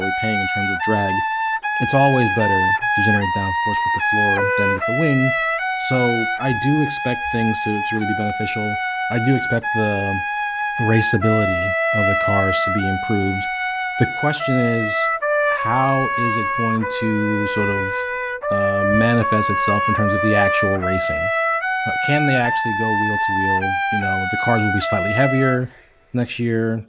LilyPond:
\new Staff \with { instrumentName = "trumpet" } { \time 4/4 \tempo 4 = 75 fis''4 a''4 gis''4 a''8 gis''8 | ais''4 gis''8 b'8 e''4 fis''4 | gis''2 fis''2 | gis''2 e''2 |
fis''2 e''4 d''8 cis''8~ | cis''4 b'2 d''4 | cis''4 d''4 e''4 fis''4 | a''4. g''8 fis''4 e''4 | }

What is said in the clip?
we paying in terms of drag? It's always better to generate downforce with the floor than with the wing. So I do expect things to, to really be beneficial. I do expect the raceability of the cars to be improved. The question is, how is it going to sort of uh, manifest itself in terms of the actual racing? Uh, can they actually go wheel to wheel? You know, the cars will be slightly heavier next year.